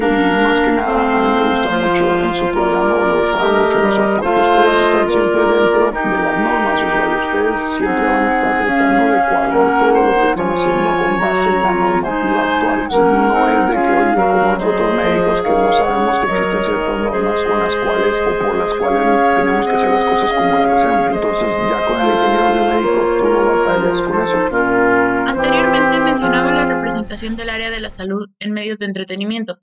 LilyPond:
<<
  \new Staff \with { instrumentName = "flute" } { \time 4/4 \tempo 4 = 71 f''2. d''4 | dis''4 f''8 dis''8 d''4 ais'4~ | ais'4~ ais'16 fis''4 f''4 fis''8.~ | fis''16 gis''4 ais''4 gis''4 fis''8.~ |
fis''16 f''4 dis''4 f''8 fis''8 dis''8.~ | dis''2~ dis''16 f''8. fis''4 | f''4 dis''4 f''4 cis''4 | c''4 ais'4 c''4 gis'4 | }
  \new Staff \with { instrumentName = "oboe" } { \time 4/4 ais'4 c''2 ais'4~ | ais'4 c''4 ais'4 g'4~ | g'4~ g'16 gis'2 ais'8 c''16~ | c''16 cis''2 c''4 ais'8.~ |
ais'16 gis'8 ais'8 c''4 cis''4.~ cis''16~ | cis''16 c''2 cis''4 dis''8.~ | dis''8 cis''8 c''2~ c''8 ais'8~ | ais'8 a'8 f'4 g'4 f'4 | }
  \new Staff \with { instrumentName = "clarinet" } { \time 4/4 d'4 c'4 f'2 | g'4 f'2 dis'4~ | dis'2~ dis'16 cis'4.~ cis'16 | dis'16 f'4 fis'8 f'8 dis'4 cis'8 dis'16~ |
dis'16 f'8 fis'8 gis'2 ais'8.~ | ais'16 gis'2.~ gis'8.~ | gis'2 f'2~ | f'8. dis'16 cis'4 c'2 | }
  \new Staff \with { instrumentName = "bassoon" } { \time 4/4 ais4 a4 f4 ais4 | a8 g8 a4 ais4 dis'4~ | dis'4~ dis'16 c'4 cis'4 ais8.~ | ais16 f4 fis4 gis4 ais8 c'16~ |
c'16 cis'8 fis4 f8 dis8 cis8 fis8 dis16~ | dis16 gis2 cis'4 c'8. | cis'4 gis4 a4 ais4 | f4 ais,4 e4 f4 | }
>>